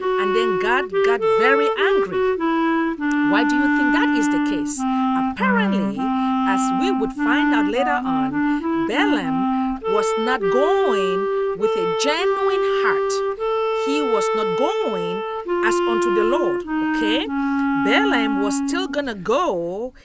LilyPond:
\new Staff \with { instrumentName = "clarinet" } { \time 4/4 \tempo 4 = 101 fis'4. g'8 a'4 g'8 fis'8 | e'4 d'2. | c'4 g4 c'2 | d'4 b8 c'8 d'8 e'8 d'8 c'8~ |
c'8 a'4 g'2 a'8~ | a'8 g'2 a'4.~ | a'2 f'2 | dis'4 cis'2. | }